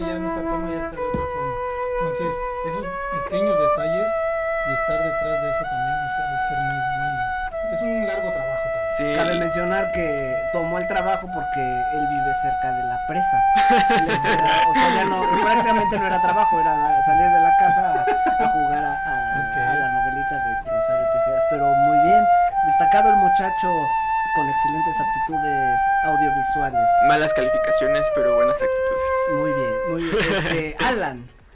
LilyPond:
\new Staff \with { instrumentName = "flute" } { \time 4/4 \tempo 4 = 64 e'4 b'2 cis''8 d''8 | e''2 fis''2 | e''1 | fis''2 g''4 a''4 |
ais''4 a''4 g''4 fis''4 | g''2 e''4 f''4 | g''4 a''2 g''4~ | g''8 f''8 dis''4 d''8 c''4. | }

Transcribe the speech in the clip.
ya en esta toma ya está de otra forma entonces esos pequeños detalles y estar detrás de eso también es al ser muy muy es un largo trabajo también. Cabe mencionar que tomó el trabajo porque él vive cerca de la presa. o sea, ya no, prácticamente no era trabajo, era salir de la casa a, jugar a, la novelita de Rosario Tijeras. Pero muy bien, destacado el muchacho con excelentes aptitudes audiovisuales. Malas calificaciones, pero buenas actitudes. Muy bien, muy bien. Este, Alan,